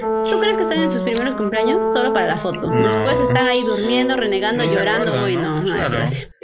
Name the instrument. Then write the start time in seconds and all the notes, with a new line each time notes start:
bassoon
0.00 A3
0.74 F#3
1.13 G#3
1.52 A3
2.28 G#3
2.65 A3
3.03 B3
3.79 B2
4.54 E3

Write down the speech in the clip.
¿tú crees que están en sus primeros cumpleaños? Solo para la foto. No. Después están ahí durmiendo, renegando, Ni llorando, güey. ¿no? No, no, Claro.